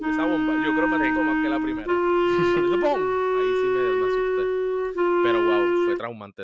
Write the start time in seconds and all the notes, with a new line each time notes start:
0.00 D#4
1.85 F4
2.90 F#4
4.94 F4